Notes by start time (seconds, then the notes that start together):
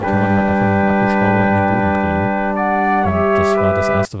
0.00 G3 D4 B4 G5
2.55 D5 F#5
3.04 G4 C#5 E5
3.56 B4